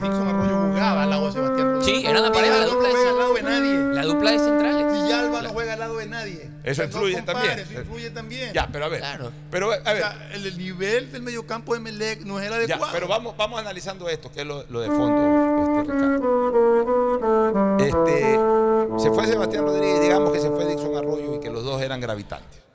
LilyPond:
\new Staff \with { instrumentName = "bassoon" } { \time 4/4 \tempo 4 = 89 g2 c'4 a4 | b4 cis'4 d'2 | d1~ | d1~ |
d1~ | d2 d'4. cis'8 | b8 ais8 b8 a8 g8 e8 a4 | a,4 d2. | }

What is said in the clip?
Dixon Arroyo jugaba al lado de Sebastián Rodríguez. Sí, eran la pareja, la Villalba dupla no de juega al lado de nadie. La dupla de centrales. Villalba Claro. no juega al lado de nadie. Eso influye compare, también. Eso influye también. ya, pero a ver, Claro. pero a O ver, sea, el, el nivel del mediocampo de Melec no es el ya, adecuado. pero vamos, vamos analizando esto, que es lo, lo de fondo, este Ricardo. Este, se fue Sebastián Rodríguez, digamos que se fue Dixon Arroyo y que los dos eran gravitantes.